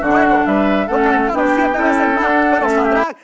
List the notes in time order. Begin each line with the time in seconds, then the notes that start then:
0.00 D3 D4 F#4 F#5
0.45 G3 B4 E5
0.86 A3 C#4 A4 F#5
1.32 B3 D4 G4 G5
1.74 C#4 E4 A4
2.15 D4 F#5
2.60 A3 C#4 E5
2.83 G4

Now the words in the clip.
fuego. Lo calentaron siete veces más. Pero Sadrach,